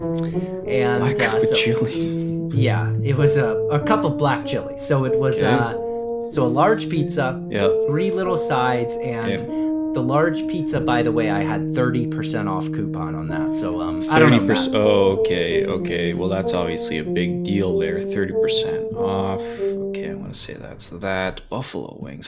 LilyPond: \new Staff \with { instrumentName = "tuba" } { \time 4/4 \tempo 4 = 95 e8 fis8 gis4 a4 e4 | a,4 a4 d'4 cis'4 | a4 ais4 dis4 f4 | a4 ais2 dis'4~ |
dis'4 dis2.~ | dis4 dis'4. d'8 c'8 ais8 | a8 g8 f4 ais4 f4 | g4 a4 ais4 g4 | }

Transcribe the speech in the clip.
And Black uh, so chili. yeah, it was a, a cup of black chili. So it was Okay. uh, so a large pizza, Yeah. three little sides, and Yeah. the large pizza. By the way, I had thirty percent off coupon on that. So um, Thirty percent. Oh, okay, okay. Well, that's obviously a big deal there. Thirty percent off. Okay, I'm gonna say that's that buffalo wings.